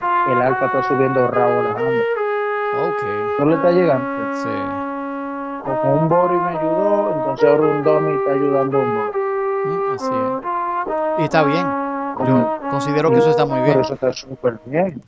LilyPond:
\new Staff \with { instrumentName = "trombone" } { \time 4/4 \tempo 4 = 138 f'4 fis'2 gis'4 | ais'4 gis'2. | cis'1~ | cis'4 dis'4 f'4 dis'4~ |
dis'4 ais'8 gis'8 g'2 | gis'4 g'2 c'4 | f'4 dis'4 cis'2 | dis'4 cis'4 ais4 dis'4 | }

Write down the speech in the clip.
el Alfa está subiendo a Raúl Alejandro. Ok. ¿Tú le está llegando? Sí. Como un Bori me ayudó, entonces ahora un Domi está ayudando a un Bori. Mm, así es. Y está bien. Yo considero que eso está muy Pero bien. eso está súper bien.